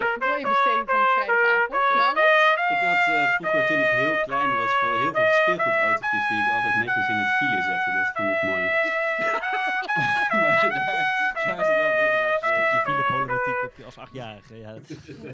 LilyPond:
\new Staff \with { instrumentName = "trumpet" } { \time 4/4 \tempo 4 = 140 ais'8 c''8 cis''4 c''4 ais'4 | cis''4 dis''4 f''2 | dis''2 cis''2 | dis''4 e''4 gis''2 |
fis''2. e''4~ | e''2 fis''4 gis''4 | e''4 fis''4. e''8 dis''4~ | dis''4 e''4 cis''4 b'4 | }